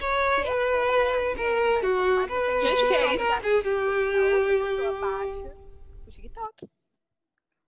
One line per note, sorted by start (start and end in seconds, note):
0.00 0.44 C#5
0.44 1.35 B4
1.37 1.82 A#4
1.82 2.28 F#4
2.28 3.17 B4
3.17 3.39 A#4
3.43 3.63 G#4
3.63 5.45 G4